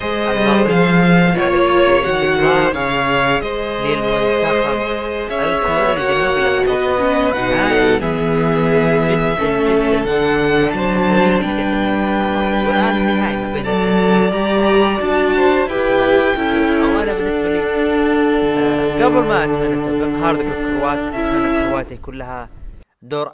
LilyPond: <<
  \new Staff \with { instrumentName = "violin" } { \time 4/4 \tempo 4 = 88 dis''4 f''4 cis''4 fis''4 | f''4 dis''2~ dis''8. e''16~ | e''8. fis''4 dis''4 fis''4 e''16~ | e''2~ e''8. fis''4 a''16~ |
a''8. g''2.~ g''16 | a''4 ais''4 a''4 g''4~ | g''4 fis''2.~ | fis''2. e''4 | }
  \new Staff \with { instrumentName = "violin" } { \time 4/4 c''2 cis''4. c''8 | cis''4 c''2~ c''8. cis''16~ | cis''4.~ cis''16 b'4. a'8 gis'16~ | gis'4.~ gis'16 a'2 c''16~ |
c''8. b'2.~ b'16 | d''2~ d''8 c''8 b'4 | a'1~ | a'1 | }
  \new Staff \with { instrumentName = "viola" } { \time 4/4 gis'2 f'4 fis'4 | gis'1~ | gis'8. fis'4. cis'8 dis'4 b16~ | b4.~ b16 cis'4 d'4~ d'16~ |
d'1 | a'4 g'4 fis'4 g'4 | e'4 d'2.~ | d'2. e'4 | }
  \new Staff \with { instrumentName = "cello" } { \time 4/4 gis8 g8 f4 ais4 dis4 | cis4 gis2~ gis8. cis'16~ | cis'16 b8 ais4 b4 b,4 e16~ | e4.~ e16 a4 d4 fis16~ |
fis8. g2.~ g16 | fis4 g4 d'4 e'4 | cis'4 d'2 d4~ | d2 d'4 cis'4 | }
>>